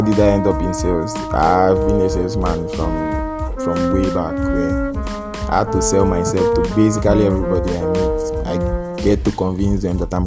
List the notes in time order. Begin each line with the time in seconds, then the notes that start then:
0.00 D#4
1.40 D#3
2.79 D#4
3.55 C4
4.24 C#4
4.93 G#3
5.64 A3
6.35 A#3
6.68 G#3
7.05 F#3
7.39 F3
7.78 D#3
8.44 F3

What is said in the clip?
did I end up in sales? I've been a salesman from from way back where I had to sell myself to basically everybody I meet. I get to convince them that I'm